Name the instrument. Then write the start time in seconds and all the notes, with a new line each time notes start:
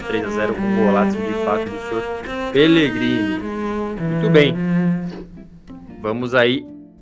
cello
0.00 A#3
0.24 G#3
0.58 G3
1.14 A3
1.67 A#3
2.26 C4
2.56 C#4
2.83 D#4
3.40 G#3
3.98 E3
4.54 F3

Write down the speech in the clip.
3 a 0 com um golaço de fato do senhor Pellegrini. Muito bem. Vamos aí